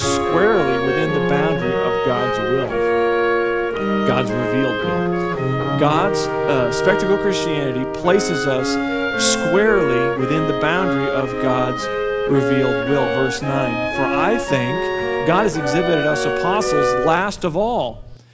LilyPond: <<
  \new Staff \with { instrumentName = "oboe" } { \time 4/4 \tempo 4 = 112 cis''2. dis''4~ | dis''4 cis''2 dis''4 | c''4. cis''8 dis''4 ais'4~ | ais'2. fis''4 |
f''2 cis''4 dis''4 | f''4 dis''2 f''4 | fis''4 gis''2 ais''4~ | ais''4 fis''2 d''4 | }
  \new Staff \with { instrumentName = "clarinet" } { \time 4/4 gis'4 ais'8 c''8 cis''2 | c''4 ais'2. | gis'2. g'4~ | g'2. gis'4~ |
gis'8 ais'8 c''4 ais'4 gis'4~ | gis'2 c''4 cis''4~ | cis''4 dis''4 cis''2~ | cis''4 d''4 cis''4 b'4 | }
  \new Staff \with { instrumentName = "horn" } { \time 4/4 f'4. fis'8 gis'4 ais'4 | gis'8 fis'8 f'2 dis'4~ | dis'4 f'4 dis'2~ | dis'1 |
cis'4 c'4 f'4 dis'4 | cis'4 dis'4 gis'2 | cis'4 dis'4 f'4 fis'4~ | fis'8 e'8 d'8 e'8 fis'2 | }
  \new Staff \with { instrumentName = "double bass" } { \time 4/4 cis'8 c'8 ais4 f4 fis4 | gis4 ais2 g4 | gis4 f4 c8 cis8 dis4~ | dis2. c'4 |
cis'4 a4 ais4 c'4 | cis'4 c'4 gis4 cis'4 | ais4 c'4 cis'4 fis8 gis8 | ais4 b4 ais4 b4 | }
>>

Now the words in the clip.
squarely within the boundary of God's will, God's revealed will. God's uh, spectacle Christianity places us squarely within the boundary of God's revealed will. Verse 9 For I think God has exhibited us apostles last of all,